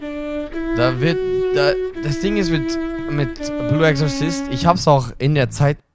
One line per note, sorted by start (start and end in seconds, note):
0.00 0.48 D4
0.53 0.95 E4
0.95 1.90 F#4
1.94 3.37 E4
3.38 3.84 D4
3.84 4.79 C#4